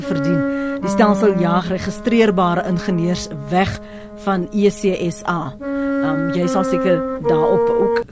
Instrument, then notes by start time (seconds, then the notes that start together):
bassoon
0.00 C#4
0.81 G3
1.60 G#3
5.59 C#4
6.40 C4
7.23 A#3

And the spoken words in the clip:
verdien. Die stelsel jaag geregistreerbare ingenieurs weg van ECSA. Um jy sal seker daarop ook